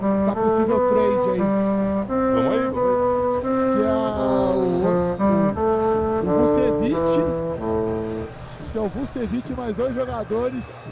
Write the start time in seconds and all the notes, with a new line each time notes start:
0.00 G3
0.34 A3
0.66 B3
1.37 G3
2.07 C4
2.73 B3
3.42 C4
4.14 C3
4.81 F3
5.18 G3
5.54 A3
6.24 D3
6.90 E3
7.57 A2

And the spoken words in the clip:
essa possível trade aí. Vamos aí, vamos aí. Que é o. O, o Vucevic. Acho que é o Vucevic mais dois jogadores